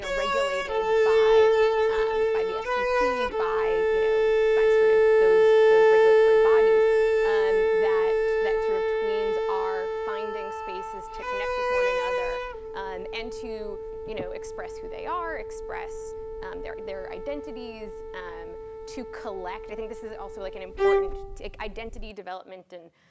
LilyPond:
\new Staff \with { instrumentName = "violin" } { \time 4/4 \tempo 4 = 91 cis''4 a'2. | b'4 a'2.~ | a'1~ | a'1~ |
a'4 b'2 a'4~ | a'1~ | a'1~ | a'2.~ a'8 g'8 | }